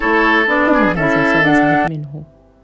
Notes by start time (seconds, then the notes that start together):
0.00 A3 E4 A4 C#5
0.46 B3 D4 D5
0.74 G#4
0.95 C#4 E4 A4 E5
1.42 D4 F#5